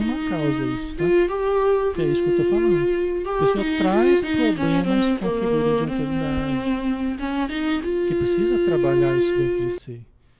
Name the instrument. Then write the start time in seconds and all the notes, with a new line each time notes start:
viola
0.00 D#4
0.98 F4
1.29 G4
1.95 F4
3.25 G4
3.58 D#4
3.92 F4
4.22 D#4
4.56 C#4
4.84 C4
5.23 A#3
5.87 C4
7.19 C#4
7.49 D#4
7.83 F4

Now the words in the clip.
uma causa isso, tá? Que é isso que eu estou falando. A pessoa traz problemas com a figura de autoridade, que precisa trabalhar isso dentro de si.